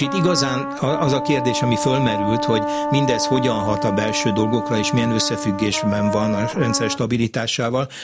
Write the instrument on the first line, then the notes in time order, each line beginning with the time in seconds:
trombone
0.00 C#4
0.83 D4
5.72 D#4
6.58 C#4